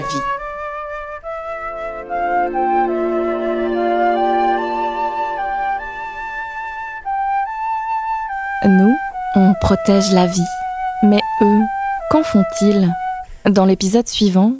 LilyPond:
\new Staff \with { instrumentName = "flute" } { \time 4/4 \tempo 4 = 145 cis''4 d''2 e''4~ | e''4 f''4 g''4 e''4~ | e''4 f''4 g''4 a''4~ | a''4 g''4 a''2~ |
a''4 g''4 a''2 | g''2 fis''4 e''4~ | e''4 fis''2 a''4 | g''4 e''2 fis''4 | }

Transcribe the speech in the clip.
vie. Nous, on protège la vie. Mais eux, qu'en font-ils? Dans l'épisode suivant,